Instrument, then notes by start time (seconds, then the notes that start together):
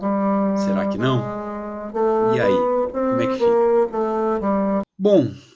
bassoon
0.00 G3
0.96 G#3
1.92 A3
2.39 B3
2.93 C4
3.38 A#3
3.91 A3
4.40 G3